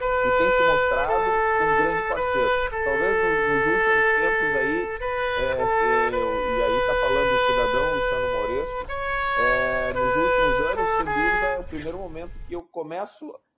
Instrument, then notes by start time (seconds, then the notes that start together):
oboe
0.00 B4
1.08 A4
2.15 B4
2.71 A4
5.00 B4
5.58 A4
6.11 B4
8.88 C#5
9.94 B4
10.76 A4
11.05 G#4